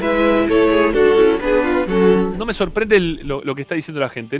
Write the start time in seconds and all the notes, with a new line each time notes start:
0.00 G#3 E4 B4 E5
0.48 A3 A4 C#5
0.70 G#4
0.92 D4 F#4 A4
1.15 C#4 E4
1.40 B3 D4 G#4 B4
1.63 F4
1.86 F#3 C#4 F#4 A4